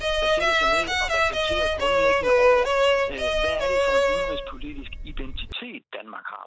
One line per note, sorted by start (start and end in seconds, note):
0.00 0.40 D#5
0.40 0.85 E5
0.87 1.09 F#5
1.09 1.32 E5
1.32 1.78 D#5
1.79 2.23 C#5
2.23 2.64 B4
2.64 3.10 C#5
3.17 3.59 D#5
3.59 4.50 C#5